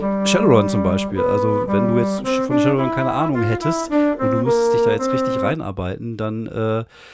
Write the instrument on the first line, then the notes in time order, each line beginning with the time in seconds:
bassoon
0.00 G3
1.14 B3
1.66 G3
2.23 C4
2.48 D4
2.76 E4
3.33 F4
3.60 E4
3.89 D4
4.18 C4
4.44 A#3
4.97 C4